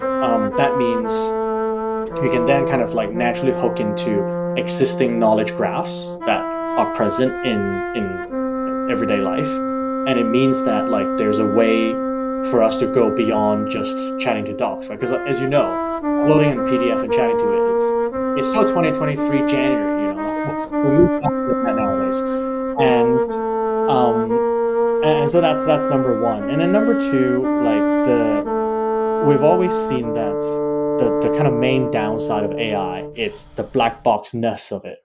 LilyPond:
\new Staff \with { instrumentName = "bassoon" } { \time 4/4 \tempo 4 = 58 c'8 b8 a4 e4 f4~ | f2 e'4 f'4 | c'1~ | c'2~ c'8 f'8 e'8 d'8 |
c'8 ais4 c'4 d'4 dis'8 | d'8 c'4. ais8 a4 ais8~ | ais8 c'4 cis'4 d'4 a8~ | a4 d2. | }